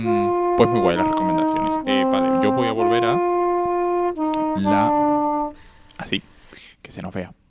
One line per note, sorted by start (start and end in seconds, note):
0.00 0.92 F4
0.92 1.82 D#4
1.82 2.74 C4
2.74 4.12 F4
4.13 4.59 D#4
4.60 5.53 D4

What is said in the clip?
pues muy guay las recomendaciones. Eh, vale, yo voy a volver a la... Así, que se nos vea